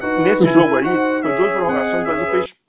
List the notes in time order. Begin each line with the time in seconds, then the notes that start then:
0.00 D#4 F#4 B4 F#5
0.43 E4 G#5
0.59 A#4
0.82 D#4 F#4 C5 F#5
1.22 C#4 G#4 C#5 E5
1.67 C4 D#5 F#5
2.04 C#4 C#5 E5
2.27 B4